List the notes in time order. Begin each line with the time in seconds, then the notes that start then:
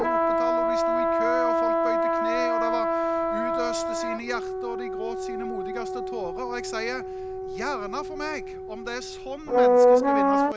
0.00 E4
4.21 F#4
9.49 B3
10.01 C#4